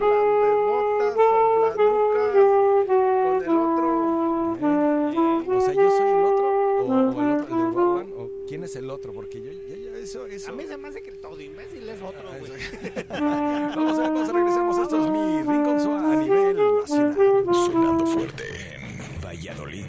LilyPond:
\new Staff \with { instrumentName = "saxophone" } { \time 4/4 \tempo 4 = 105 gis'2 a'4 gis'4 | g'4 fis'4 e'2 | d'4 e'8 fis'8 g'2 | c'8 d'8 e'8 f'8 g'2~ |
g'1~ | g'2. d'4 | dis'4 f'4 dis'4 d'4 | dis'8 g'8 gis'8 d'8 g'8 f'8 e'4 | }